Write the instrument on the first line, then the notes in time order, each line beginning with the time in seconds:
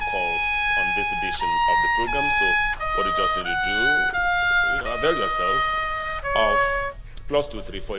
oboe
0.00 G#5
1.39 A#5
2.07 G#5
2.79 D#5
3.44 F#5
4.13 F5
4.84 D#5
6.22 C#5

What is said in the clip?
calls on this edition of the program. So what you just need to do, you know, avail yourself of plus two three four